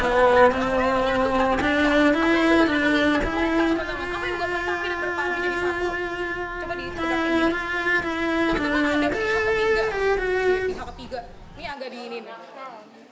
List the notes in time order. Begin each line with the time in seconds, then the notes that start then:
0.00 B3
0.51 C4
1.61 D4
2.14 E4
2.67 D4
3.24 E4
3.76 F4
6.97 E4
7.50 F4
8.03 E4
8.57 D4
9.12 A4
9.91 G4
10.18 F#4